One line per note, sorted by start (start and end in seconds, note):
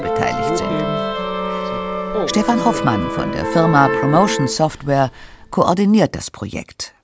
0.00 0.58 A3
0.00 2.27 A4
0.00 2.26 C5
0.00 0.58 F5
0.58 1.15 G3
0.58 1.14 E5
1.14 2.29 F#3
1.14 3.40 D5
2.27 3.41 G#3
2.27 4.54 E4
2.27 3.40 B4
3.40 4.54 A3
3.40 4.54 A4
3.40 4.53 C5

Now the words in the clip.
beteiligt sind. Stefan Hoffmann von der Firma Promotion Software koordiniert das Projekt.